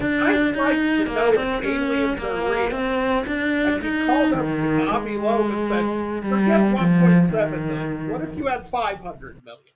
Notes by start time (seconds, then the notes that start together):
0.00 D4
0.54 D#4
1.06 A#3
1.35 C4
1.62 C#4
2.17 A#3
2.71 C4
3.26 D4
3.81 D#4
4.34 D#3
4.90 G#3
6.22 G3
6.79 F3
7.29 D#3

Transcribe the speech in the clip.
I'd like to know if aliens are real. And he called up Avi Loeb and said, Forget 1.7 million. What if you had 500 million?